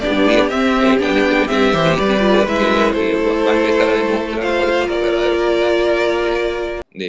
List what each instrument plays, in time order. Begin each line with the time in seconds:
0.00 cello B3, viola D4, violin G4 D5
0.48 cello C4, viola C4, violin E5
0.99 cello B3, viola D4, violin G5
1.47 viola C4, cello C4, violin E5
1.72 cello E3, viola G4, violin C5
1.96 cello G3, violin B4 D5
2.19 viola F4
2.46 cello G#3, viola E4, violin E5
2.91 cello A3, violin A4 C5
4.40 viola F4, violin C5 F5
4.86 cello A#3, violin A#4 D5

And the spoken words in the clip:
subir eh, en este periodo de crisis porque le, le va a empezar a demostrar cuáles son los verdaderos fundamentos de, de